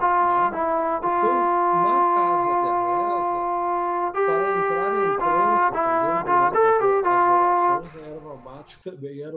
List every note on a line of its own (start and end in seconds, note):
0.00 0.52 F4
0.52 1.02 E4
1.02 4.14 F4
4.14 5.18 G4
5.20 5.72 F4
5.73 6.26 E4
6.26 6.52 F4
6.54 6.80 A4
6.80 7.04 G4
7.04 7.82 F4